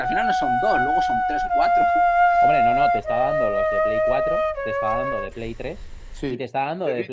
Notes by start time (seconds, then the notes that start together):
0.00 F#5
1.48 F5
3.04 D#5
4.55 C#5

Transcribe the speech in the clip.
al final no son dos, luego son tres o cuatro. Hombre, no, no, te está dando los de Play 4, te está dando de Play 3 Sí. y te está dando De de, Vita.